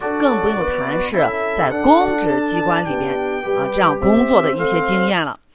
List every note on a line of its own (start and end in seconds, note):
0.00 0.28 D4
0.00 1.12 F#4
0.00 0.57 A4
0.00 1.13 D5
0.28 0.56 C#4
0.57 1.14 B3
0.57 1.14 B4
1.12 1.69 C#4
1.12 1.70 E4
1.12 2.86 A4
1.12 1.69 E5
1.69 2.84 D4
1.69 3.42 D4
1.69 2.27 F#5
2.28 2.84 A5
2.84 3.45 B3
2.84 3.43 G4
2.84 3.98 G5
3.42 4.00 G3
3.42 4.56 G4
3.42 4.00 B4
4.00 4.57 C4
4.00 5.11 C5
4.00 4.57 E5
4.56 5.11 A3
4.56 5.11 C4
4.56 5.11 F5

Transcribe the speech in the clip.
更不用谈是在公职机关里边啊这样工作的一些经验了。